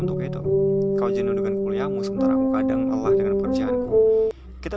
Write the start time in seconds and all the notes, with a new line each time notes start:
0.00 F#3
0.44 G3
2.16 C4
3.04 G3
3.45 C4
3.65 B3
3.90 A3